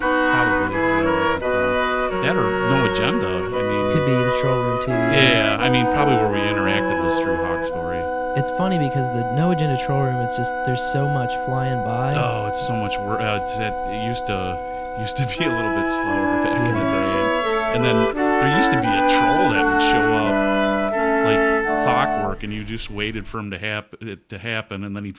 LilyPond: <<
  \new Staff \with { instrumentName = "flute" } { \time 4/4 \tempo 4 = 86 b'4. cis''8 dis''4 cis''4~ | cis''4 dis''2 e''4 | fis''4 gis''2 fis''4~ | fis''1~ |
fis''1~ | fis''2 gis''2 | e''2 fis''4 g''4 | fis''4 e''2 fis''4 | }
  \new Staff \with { instrumentName = "oboe" } { \time 4/4 fis'4 gis'8 ais'8 b'4 ais'4~ | ais'4 b'2 gis'4 | b'1~ | b'1~ |
b'1~ | b'1 | cis''4. b'8 a'4 b'4 | fis'4 b'4 a'2 | }
  \new Staff \with { instrumentName = "clarinet" } { \time 4/4 dis'4 e'4 fis'2~ | fis'2. e'4 | dis'4 e'2 dis'4~ | dis'1~ |
dis'1~ | dis'2 e'2~ | e'4 a'8 g'8 fis'8 e'8 d'4~ | d'2 cis'4 a4 | }
  \new Staff \with { instrumentName = "bassoon" } { \time 4/4 b4 e4 b,4 fis4~ | fis4 b2 cis'4 | b8 a8 gis8 fis8 e4 b4~ | b1~ |
b1~ | b2 e'4 d'4 | cis'8 b8 a4 d'8 cis'8 b4 | a4 g4 a4 d4 | }
>>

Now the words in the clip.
Probably, I would imagine so. That or no agenda. I mean, Could be the troll room too. Yeah. Yeah. I mean, probably where we interacted was through Hog Story. It's funny because the no agenda troll room. It's just there's so much flying by. Oh, it's so much work. Uh, it's it used to used to be a little bit slower back in the Yeah. day, and then there used to be a troll that would show up like clockwork, and you just waited for him to happen it to happen, and then he'd